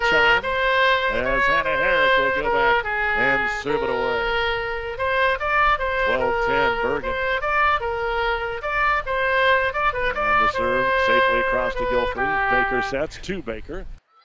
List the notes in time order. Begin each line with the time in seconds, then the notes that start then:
0.00 A#4
0.42 C5
1.24 C#5
1.64 C5
2.43 A#4
2.83 G#4
3.68 A#4
4.98 C5
5.39 D5
5.78 C5
6.18 A#4
7.02 C5
7.41 D5
7.80 A#4
8.61 D5
9.06 C5
9.73 D5
9.93 B4
10.14 D5
10.53 C5
11.74 B4
12.16 G4